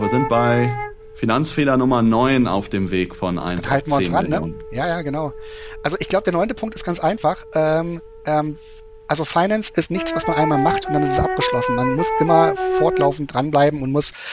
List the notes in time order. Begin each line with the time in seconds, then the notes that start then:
0.00 A4
0.32 G#4
0.90 A4
9.92 E4
10.22 A4
10.51 G4
10.82 F#4
11.38 B4
11.98 A4
12.26 G4
12.54 F#4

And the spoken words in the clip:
Wir sind bei Finanzfehler Nummer 9 auf dem Weg von 1 Dann halten wir uns ran, ne? Ja, ja, genau. Also ich glaube, der neunte Punkt ist ganz einfach. Ähm, ähm, also Finance ist nichts, was man einmal macht und dann ist es abgeschlossen. Man muss immer fortlaufend dranbleiben und muss